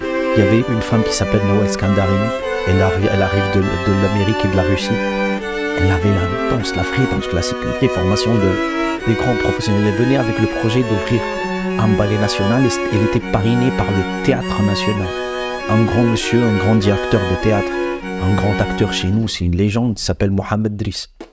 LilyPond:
<<
  \new Staff \with { instrumentName = "violin" } { \time 4/4 \tempo 4 = 100 c''4 d''2 e''4 | fis''4 g''4 a''2 | g''4 fis''4 e''4 fis''4 | dis''2 e''4 fis''4 |
gis''2 a''4. gis''8~ | gis''2 fis''2 | ais''4 gis''2 fis''4 | gis''2 fis''2 | }
  \new Staff \with { instrumentName = "violin" } { \time 4/4 g'4. a'8 b'4 c''4~ | c''4 d''4 e''4 d''8 c''8 | b'4 a'4. g'8 fis'4~ | fis'4 b'4. ais'8 b'4~ |
b'4 cis''2. | d''4 cis''8 b'8 ais'2 | cis''4 dis''4 cis''8 b'8 ais'4 | dis''4 cis''8 b'8 ais'2 | }
  \new Staff \with { instrumentName = "viola" } { \time 4/4 e'4 d'4 g'2 | a'4 g'2 fis'4 | d'2 c'4 cis'4 | b4 fis'4 e'4 fis'4 |
e'2 fis'2~ | fis'4 f'4 cis'2 | fis'2 f'4 fis'4~ | fis'4 f'4 cis'2 | }
  \new Staff \with { instrumentName = "cello" } { \time 4/4 c'4 b4 g4 c'4 | b8 a8 b4 c'4 d'4 | g4 d'4 a4 ais4 | b2 cis'4 dis'4 |
e'8 dis'8 cis'8 b8 a8 gis8 fis4 | b4 cis'4 fis2~ | fis4 b4 cis'4 dis'8 cis'8 | b4 cis'4 fis2 | }
>>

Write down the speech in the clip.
Il y avait une femme qui s'appelle Nawal Skandarini. Elle arrive, de, l'Amérique et de la Russie. Elle avait la danse, la vraie classique, une vraie formation de, des grands professionnels. Elle venait avec le projet d'ouvrir un ballet national elle était parrainée par le théâtre national. Un grand monsieur, un grand directeur de théâtre, un grand acteur chez nous, c'est une légende, il s'appelle Mohamed Driss.